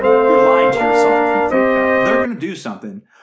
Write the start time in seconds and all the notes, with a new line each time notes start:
0.00 A3 C4 C5 F5
0.72 A#3 A#4
0.78 D4
1.50 C4 G4 C5 D#5